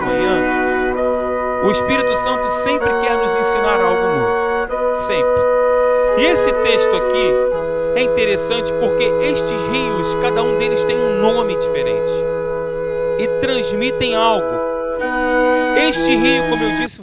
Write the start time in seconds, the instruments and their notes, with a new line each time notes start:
0.00 bassoon B2, viola D#4, flute F#4, trumpet B4
0.94 viola F#4, flute B4, trumpet D#5
1.89 bassoon B3
2.79 bassoon A#3, flute C#5, trumpet F#5
4.68 bassoon B3, flute B4, trumpet D#5
6.07 viola G#4
6.54 viola A4
7.01 viola F#4
7.50 bassoon E3, viola G#4, trumpet E5
14.07 bassoon E4
14.98 bassoon B3, viola D#4, trumpet F#5
15.93 bassoon E3, viola E4, trumpet G#5
16.40 viola D#4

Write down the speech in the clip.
manhã, o Espírito Santo sempre quer nos ensinar algo novo. Sempre. E esse texto aqui é interessante porque estes rios, cada um deles tem um nome diferente e transmitem algo. Este rio, como eu disse,